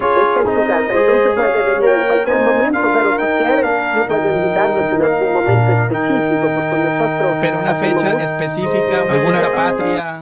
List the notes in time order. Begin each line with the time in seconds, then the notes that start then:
0.00 C#4 F4 G#4 C#5
0.45 C4 D#4 D#5
0.71 A#4
0.90 G#3 G#4 C5
1.35 C#4 C#5 F5
1.80 A#3 A#4 G5
2.25 C4 D#4 C5 G#5
2.72 D4 F4 A#4 F5
3.17 D#4 G5
3.62 A#3 D4 F5
4.07 D#3 D#4 G5
4.33 F3
4.55 G3
4.79 D#3
4.99 A#3 F5
5.43 A#2 D4
5.89 D#3 D#4 G5
8.61 G#3 C5 D#5
8.86 G3
9.09 G#3 G#4
9.35 A#3
9.54 C4
9.78 D4 F5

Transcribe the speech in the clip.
Esta es su casa. Entonces puede venir en cualquier momento, pero si quiere, yo puedo invitarlos en algún momento específico, porque nosotros. Pero una fecha específica, una ¿Alguna- fiesta patria.